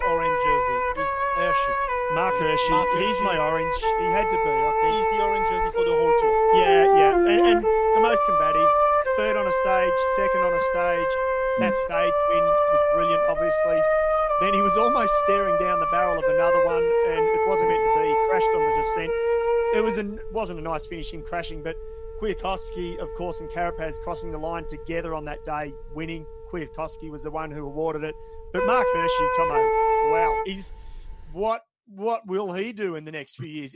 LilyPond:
\new Staff \with { instrumentName = "flute" } { \time 4/4 \tempo 4 = 63 b'4 cis''4 b'2 | a'2 ais'8 a'8 g'8 f'8 | a'8 d''4 c''2~ c''8~ | c''8 d''4. dis''4 d''4~ |
d''4 c''8 ais'8 a'2 | ais'4 a'2.~ | a'1~ | a'2 b'4 a'4 | }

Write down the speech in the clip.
orange jersey is Hirschi. Marc Hirschi, Mark he's my orange. He had to be, I think. He's the orange jersey for the whole tour. Yeah, yeah, and, and the most combative. Third on a stage, second on a stage. Hmm. That stage win was brilliant, obviously. Then he was almost staring down the barrel of another one, and it wasn't meant to hmm. be. He crashed on the descent. It was an wasn't a nice finish, him crashing, but Kwiatkowski, of course, and Carapaz crossing the line together on that day, winning. Kwiatkowski was the one who awarded it. But Marc Hirschi, Tomo, wow, is what what will he do in the next few years?